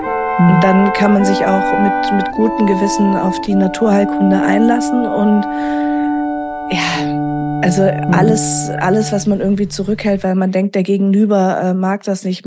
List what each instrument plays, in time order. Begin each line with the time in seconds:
0.00 tuba A3, saxophone A4, trumpet C5, flute F#5
1.16 tuba B3, saxophone D4, trumpet B4, flute G5
2.31 tuba C#4, saxophone E4, trumpet A4, flute A5
3.46 saxophone D4, tuba D4, flute F#5
6.92 tuba D3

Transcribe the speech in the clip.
Mhm. Und dann kann man sich auch mit, mit gutem Gewissen auf die Naturheilkunde einlassen und ja, also mhm. alles, alles, was man irgendwie zurückhält, weil man denkt, der Gegenüber äh, mag das nicht,